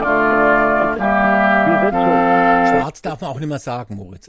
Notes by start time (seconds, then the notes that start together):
0.00 D3 A3 F4 D5
0.97 G3 A#3 G4 E5
1.90 F3 C4 A4 F5